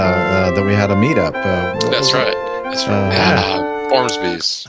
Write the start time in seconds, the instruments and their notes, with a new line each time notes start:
0.01 tuba F3, trombone A4, horn C5, trumpet F5
0.42 tuba C4, trombone G4, trumpet E5
0.86 tuba D4, trombone F4, trumpet F5
1.07 horn B4
1.31 tuba C4, trombone E4, horn C5, trumpet G5
1.54 tuba A#3
1.73 tuba A3, trombone F4, trumpet A5
1.97 tuba G3
2.19 tuba A3
2.41 tuba A#3
2.63 tuba C4, trumpet G5
2.74 trombone E4
2.94 horn A#4
3.04 tuba C#4, horn A4
3.48 trombone D4, tuba D4, trumpet F#5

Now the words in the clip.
uh, that we had a meetup. Uh, what was That's it? right. That's right. Uh, yeah. uh, Ormsby's.